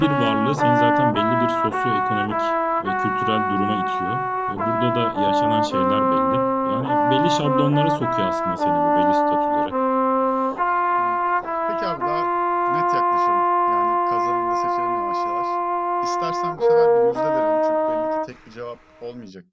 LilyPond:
\new Staff \with { instrumentName = "trombone" } { \time 4/4 \tempo 4 = 105 cis'4 d'4 e'4 fis'4 | e'4 fis'2. | e'4 d'4 c'2 | d'4 c'8 d'8 e'4 d'4~ |
d'4 c'4. f'4. | e'4 f'2.~ | f'1~ | f'4 ais4 dis'2 | }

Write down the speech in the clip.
bir varlığı seni zaten belli bir sosyoekonomik ve kültürel duruma itiyor. Ve burada da yaşanan şeyler belli. Yani belli şablonlara sokuyor aslında seni bu belli statülere. Evet. Peki abi daha net yaklaşalım. Yani kazanını da seçelim yavaş yavaş. İstersen bu sefer bir yüzde verelim. Çünkü belli ki tek bir cevap olmayacak